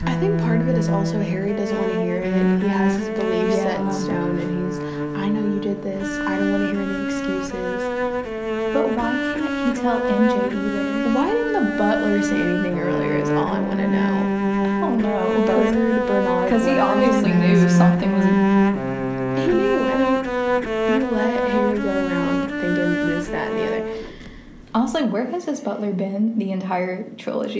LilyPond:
\new Staff \with { instrumentName = "cello" } { \time 4/4 \tempo 4 = 80 e2 a4 fis8 g8 | a4 d2. | d'4 cis'4 b4 a4 | d'8 cis'8 b4 cis'4 d'4~ |
d'4 d4 g2 | a4 b4 c'4 f4 | g4 c4 c'4 b8 a8 | b4 cis'4 d'4 a4 | }